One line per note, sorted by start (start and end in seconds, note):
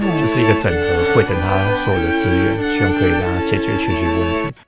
0.00 0.64 A3
0.00 0.63 E4
0.00 0.64 C#5
0.00 0.66 A5
0.63 1.92 D4
0.63 0.95 D4
0.63 1.27 A4
0.63 1.31 F#5
0.95 1.27 C#4
1.27 1.93 B3
1.27 1.91 B4
1.33 2.61 G5
1.93 2.56 C#4
1.93 2.58 E4
1.93 3.86 A4
2.56 3.21 D4
2.56 3.23 D4
2.56 2.92 F#5
2.92 3.24 G5
3.24 3.87 C#4
3.24 4.50 E4
3.24 4.50 A5
3.87 4.50 A3
3.87 4.50 C#5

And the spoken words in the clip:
就是一个整合，汇整他所有的资源，希望可以让他解决学习问题。